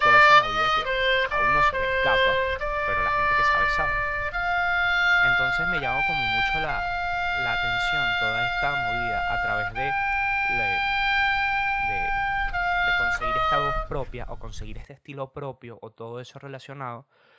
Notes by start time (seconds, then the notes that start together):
0.00 D5
0.42 D#5
0.84 C5
1.30 D5
1.72 C5
2.59 D5
4.32 F5
5.81 G5
6.68 F5
9.75 G5
12.52 F5
13.20 D#5